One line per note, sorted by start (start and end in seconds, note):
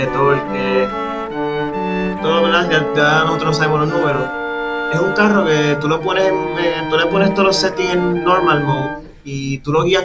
0.00 0.23 B3
0.00 0.87 D4
0.00 0.43 F#4
0.00 0.46 D5
0.23 0.44 A3
0.46 0.89 G3
0.46 0.88 B4
0.46 1.30 E5
0.87 1.30 A3
0.87 1.29 C#4
0.87 2.17 A4
1.30 1.73 D3
1.30 2.58 D4
1.30 1.72 F#5
1.72 2.17 F#3
1.72 2.15 A5
2.17 2.60 G3
2.17 2.59 B4
2.17 2.60 G5
2.58 3.88 A3
2.58 3.86 C#4
2.58 4.30 A4
2.58 3.87 E5
3.87 6.01 D4
3.87 4.10 D4
3.87 5.99 F5
4.10 4.30 C4
4.30 6.01 A#3
4.30 9.02 A#4
5.99 7.09 D#3
5.99 7.92 D#4
5.99 7.71 G5
7.09 7.30 F3
7.32 7.52 G3
7.52 7.73 D#3
7.73 8.16 A#3
7.73 8.14 F5
7.92 8.14 D4
8.14 9.03 D#3
8.14 8.60 D#4
8.14 8.99 G5
8.60 9.03 D4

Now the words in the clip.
de torque, todo, ¿verdad? Ya, ya nosotros sabemos los números es un carro que tú lo pones, eh, tú le pones todos los settings en normal mode y tú lo guías